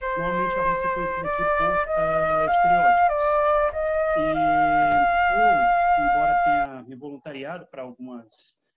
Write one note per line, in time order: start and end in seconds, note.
0.01 1.23 C5
1.23 1.85 D5
1.86 2.47 D#5
2.47 3.08 F5
3.08 3.70 D5
3.72 4.34 D#5
4.34 6.66 F5